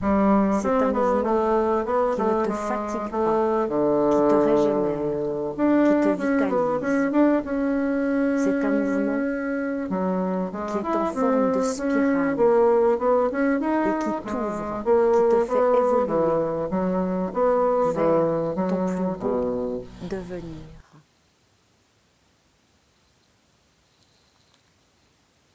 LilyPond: \new Staff \with { instrumentName = "bassoon" } { \time 4/4 \tempo 4 = 97 g4 c'8 b8 a4 b8 a8 | gis4 a4 d2~ | d4 d'4 cis'8 b8 cis'8 d'8 | cis'1 |
fis4 gis8 e'8 c'4 cis'4 | ais4 b8 cis'8 dis'4 gis4 | ais4 b4 e4 fis4 | b4 e4 fis4 b,4 | }